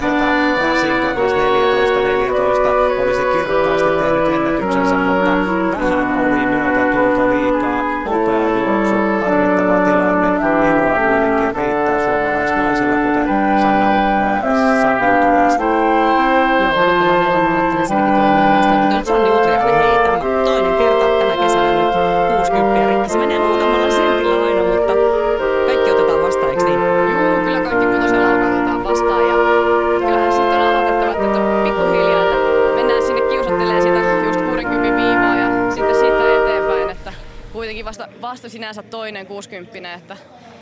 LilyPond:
<<
  \new Staff \with { instrumentName = "flute" } { \time 4/4 \tempo 4 = 52 fis''2 d''8 cis''8 d''4 | cis''4 b'2 cis''4 | d''4 e''4 fis''4. g''8~ | g''8 e''8 f''8 g''4 a''4 g''8~ |
g''8 f''4 e''4 f''4. | dis''4 d''4 c''2 | ais'4 d''4 f''4 dis''8 d''8 | c''2 ais'4 dis''4 | }
  \new Staff \with { instrumentName = "oboe" } { \time 4/4 d''4 cis''4 b'2 | ais'4 fis'4. gis'8 a'4~ | a'4 g'4 a'4. b'8~ | b'8 g'4 c''2 b'8~ |
b'8 c''8 d''8 c''2 ais'8 | c''4. ais'4. a'4 | f'4 ais'4 c''4 ais'4~ | ais'4 a'4 f'4 ais'4 | }
  \new Staff \with { instrumentName = "clarinet" } { \time 4/4 d'8 e'8 fis'2 g'8 e'8 | cis'8 d'16 e'16 d'2 e'4 | d'4. cis'8 d'2~ | d'8 c'8 d'8 e'4 f'8 e'8 d'8~ |
d'8 a'4 g'4 f'8 a'8 g'8 | f'4. g'16 gis'16 g'4 f'8 dis'8 | d'4 f'2 g'4~ | g'4 f'8 dis'8 d'4 g'4 | }
  \new Staff \with { instrumentName = "bassoon" } { \time 4/4 b4 ais4 b4 e4 | fis4 b,4 b4 a8 g8 | fis4 e8 a8 d4. g8~ | g8 c'8 b8 a8 c'8 f4 g8~ |
g8 a8 ais8 c'8 ais8 a8 f8 g8 | a4 ais4 dis4 f4 | ais,4 ais4 a4 g8 f8 | dis4 f4 ais,4 dis4 | }
>>